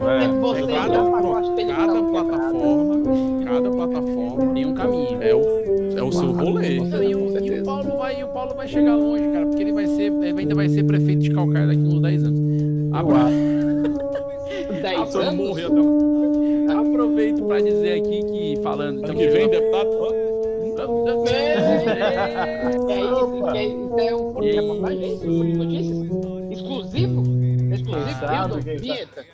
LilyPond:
\new Staff \with { instrumentName = "tuba" } { \time 4/4 \tempo 4 = 69 c'4 f'4 e'4 d'8 c'8 | b4 c'8 b8 a8 g8 f4 | g4 cis'4 d'2 | d2. d'4 |
cis'2 d'2 | gis2 a2 | ais2 b4. ais8 | gis8 fis8 e4 fis4 b,4 | }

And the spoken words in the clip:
É É, que você tá pronto, cada estavam plataforma, cada plataforma Tem um caminho. é o, é o seu rolê. Não, e, o, e o Paulo vai, e o Paulo vai chegar longe, cara, porque ele vai ser, ele ainda vai ser prefeito de Calcaia daqui uns 10 anos. Apro- acho. 10 Se eu não anos. morrer até lá. Aproveito pra dizer aqui que falando. Ano que vem, deputado. ó, É isso, é, isso é um furo de reportagem, é isso? Furo de notícias? Exclusivo? Exclusivo, quem sabe. Vinheta.